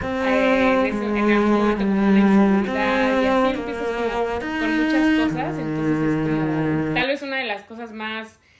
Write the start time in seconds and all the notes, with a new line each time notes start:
0.02 C4
0.90 G#3
1.76 G3
2.67 C4
3.55 A#3
4.41 D#4
5.29 D#3